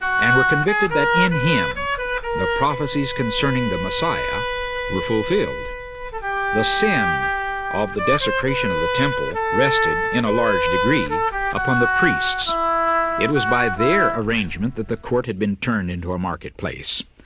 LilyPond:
\new Staff \with { instrumentName = "oboe" } { \time 4/4 \tempo 4 = 135 fis'4. gis'8 ais'4 b'4 | cis''8 b'8 ais'4 b'2~ | b'1~ | b'4.~ b'16 a'16 g'2~ |
g'2 d''8 c''8 b'4~ | b'4 a'2 b'4~ | b'4 a'8 g'8 fis'2 | e'2 fis'4 e'4 | }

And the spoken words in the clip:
and were convicted that in him the prophecies concerning the Messiah were fulfilled. The sin of the desecration of the temple rested, in a large degree, upon the priests. It was by their arrangement that the court had been turned into a marketplace.